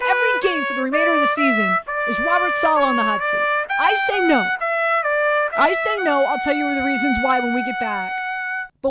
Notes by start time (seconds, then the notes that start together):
0.00 B4
0.41 C#5
0.92 D5
1.36 E5
1.87 D5
2.75 C#5
3.19 D5
3.68 G5
4.12 F#5
4.59 E5
5.03 D5
5.51 E5
5.97 F#5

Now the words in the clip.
every game for the remainder of the season, is Robert Saleh on the hot seat? I say no. I say no. I'll tell you the reasons why when we get back. But